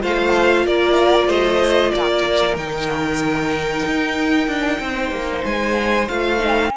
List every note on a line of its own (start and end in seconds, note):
0.00 0.65 A3
0.00 2.55 F4
0.00 0.65 C5
0.00 0.66 F5
0.65 1.28 A#3
0.65 1.27 A#4
0.65 1.30 D5
1.27 1.91 A3
1.27 1.91 C5
1.27 1.91 D#5
1.91 2.56 A#3
1.91 4.80 A#4
1.91 2.55 D5
2.55 3.84 D#3
2.55 6.07 D#4
2.55 5.43 G5
3.85 4.47 D#4
4.47 4.79 D4
4.79 5.11 C4
4.79 6.70 C5
5.11 5.43 A#3
5.45 6.09 G#3
5.45 6.08 G#5
6.08 6.70 A3
6.08 6.38 F4
6.08 6.70 F5
6.38 6.70 D#4